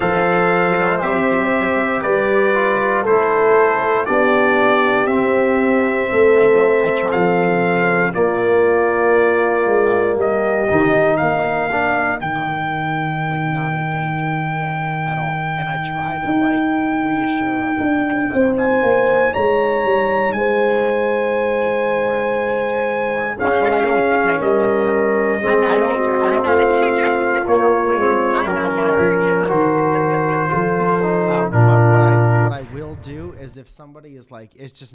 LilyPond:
<<
  \new Staff \with { instrumentName = "trumpet" } { \time 4/4 \tempo 4 = 59 f''4 e''4 d''4 c''4 | d''4 e''2 f''4 | d''2 dis''4 f''4 | g''1~ |
g''2~ g''16 gis''8. ais''4 | gis''2. f''4 | dis''2 f''4 cis''4 | ais'4 c''2 ais'4 | }
  \new Staff \with { instrumentName = "horn" } { \time 4/4 c''2 b'4 a'4 | g'2 a'2 | f'2 g'4 ais'4~ | ais'1~ |
ais'2 c''4 cis''4 | c''2. gis'4 | ais'4 gis'8 fis'8 f'2 | ais'2 a'4 f'4 | }
  \new Staff \with { instrumentName = "trombone" } { \time 4/4 a'4 g'4. f'8 e'4 | d'4 c'2. | ais2~ ais8 dis'4 d'8 | dis'1~ |
dis'1~ | dis'2. cis'4~ | cis'4 c'2 ais8 c'8 | cis'4 fis'4 f'8 dis'8 d'4 | }
  \new Staff \with { instrumentName = "tuba" } { \time 4/4 f4 c'4 g4 a4 | b4 c'4 a4 f4 | ais4. gis8 g8 dis8 ais4 | dis1 |
dis'4. d'8 c'8 ais8 gis8 g8 | gis2. cis'4 | g4 gis4 a4 ais8 gis8 | fis8 f8 dis4 f4 ais,4 | }
>>